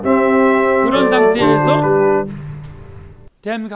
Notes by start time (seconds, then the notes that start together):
0.00 C4 G4 E5
0.91 F#3 A4 D5
1.15 A3
1.36 D3 D4 G4 C5
1.60 F#4
1.81 G3 G4 B4